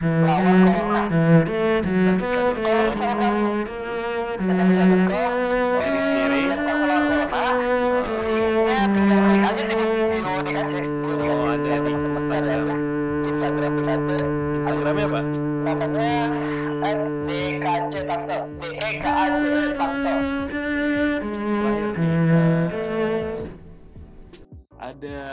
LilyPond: \new Staff \with { instrumentName = "cello" } { \time 4/4 \tempo 4 = 82 e8 fis8 gis8 e8 a8 fis8 b8 a8 | gis4 ais4 fis4 b4 | cis'4 d'4 b4 a4 | g4 a4 d2~ |
d1~ | d1~ | d2 d'4 cis'4 | d'4 gis4 e4 a4 | }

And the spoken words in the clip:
lawan Corona oh, kitabisa.com. kalau misalkan Hmm, kita bisa.com Garis miring. Tangsel lawan Corona ah, linknya tinggal klik aja sih di bio DKC bio Oh, DKC ada Tinggal di Instagram. aja. di Instagram DKC Instagramnya apa? namanya at DKC Tangsel D E K A C E Tangsel Oke. Terakhir nih, eh ada